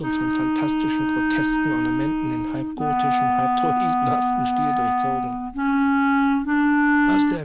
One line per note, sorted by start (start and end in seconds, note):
0.00 2.76 D#4
2.76 5.53 B3
5.53 6.44 C#4
6.44 7.37 D4